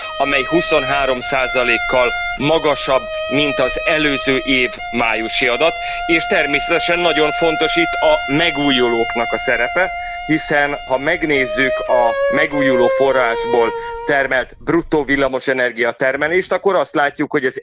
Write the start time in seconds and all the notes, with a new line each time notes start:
0.00 D#5
1.20 F5
2.39 D#5
4.78 F5
11.32 D#5
11.88 C#5
12.51 C5
13.08 A#4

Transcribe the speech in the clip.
amely 23%-kal magasabb, mint az előző év májusi adat, és természetesen nagyon fontos itt a megújulóknak a szerepe, hiszen ha megnézzük a megújuló forrásból termelt bruttó villamosenergia termelést, akkor azt látjuk, hogy ez